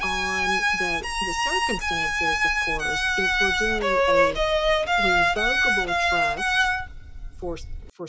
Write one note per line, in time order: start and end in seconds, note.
0.00 1.02 G#5
1.03 1.79 A#5
1.81 2.79 G#5
2.79 3.80 F#5
3.81 4.32 C#5
4.35 4.86 D#5
4.86 5.35 F5
5.35 5.86 F#5
5.87 6.36 F5
6.36 6.87 F#5